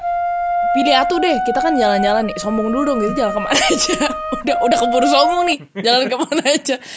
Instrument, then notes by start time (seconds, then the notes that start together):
flute
0.00 F5
1.10 F#5
2.21 D#5
4.45 F5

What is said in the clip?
Pilih atuh deh, kita kan jalan-jalan nih. Sombong dulu dong gitu, jalan ke mana aja. Udah udah keburu sombong nih, jalan ke mana aja.